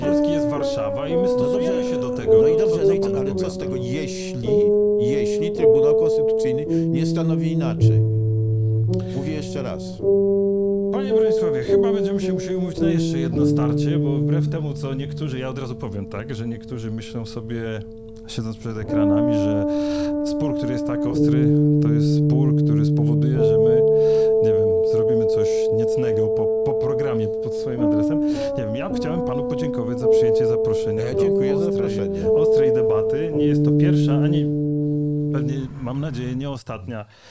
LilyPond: \new Staff \with { instrumentName = "tuba" } { \time 4/4 \tempo 4 = 54 d'8 cis'8 b4 a8 g8 fis4 | gis4 a4 e4 a,4 | fis4 g4 a8 g8 fis8 e8 | d4 a2.~ |
a4 d'2 d4~ | d4 a2.~ | a4 d'8 cis'8 b4 a4 | g4 a4 d2 | }